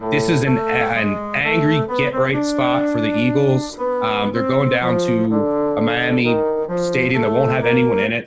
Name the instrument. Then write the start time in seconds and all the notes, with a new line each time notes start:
bassoon
0.00 A2
0.45 A3
0.94 G#3
1.43 A3
1.87 B3
2.11 C4
2.31 D4
3.77 B3
4.32 C4
4.80 F3
5.29 D3
6.23 D#3
6.67 F3
7.12 A3
7.60 A#3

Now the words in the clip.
This is an an angry get right spot for the Eagles. Um, they're going down to a Miami stadium that won't have anyone in it.